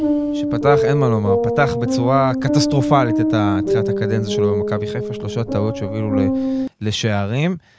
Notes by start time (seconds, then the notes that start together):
0.00 D4
0.61 A3
1.24 A#3
1.84 C4
2.45 D4
3.03 D#4
3.65 G3
4.25 G#3
5.48 C#4
6.07 C4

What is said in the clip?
שפתח, אין מה לומר, פתח בצורה קטסטרופלית את תחילת הקדנציה שלו במכבי חיפה, שלושה טעויות שהובילו ל- לשערים.